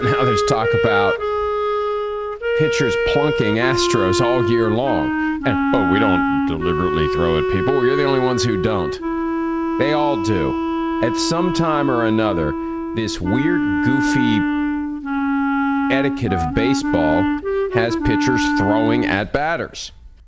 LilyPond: \new Staff \with { instrumentName = "clarinet" } { \time 4/4 \tempo 4 = 100 gis'4 ais'4 gis'2 | ais'2 f'2 | dis'4 cis'2 fis'4~ | fis'2. e'4~ |
e'1~ | e'2 d'2~ | d'4 cis'2 b8 cis'8 | d'4 g'8 fis'16 e'16 d'2 | }